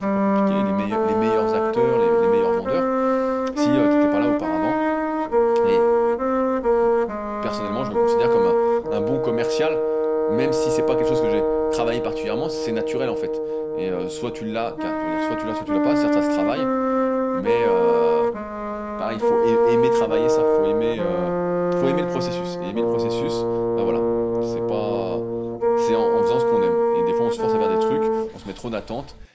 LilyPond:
\new Staff \with { instrumentName = "bassoon" } { \time 4/4 \tempo 4 = 68 g4 a4 ais4 c'4 | d'4 dis'4 ais4 c'8 ais8 | gis4 ais4 dis2~ | dis1~ |
dis8. dis'4 d'4 c'4 ais16~ | ais8. gis4 ais4 dis4 f16~ | f4.~ f16 ais,2~ ais,16~ | ais,4 ais2 a4 | }